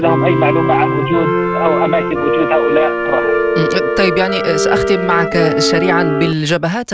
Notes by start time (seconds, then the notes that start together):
0.00 C3 E4 G4 C5
1.07 F3 F4 A4
2.13 A#3 A#4 D5
3.21 A3
4.24 G3 G4 E5
5.31 A3 C#4 A4
5.81 G4